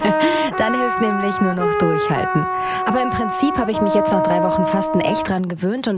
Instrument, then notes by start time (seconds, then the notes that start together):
trombone
0.00 D#4
0.51 F#4
1.60 G#4
2.15 F#4
3.71 D#4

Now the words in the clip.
dann hilft nämlich nur noch durchhalten. Aber im Prinzip habe ich mich jetzt nach drei Wochen Fasten echt dran gewöhnt und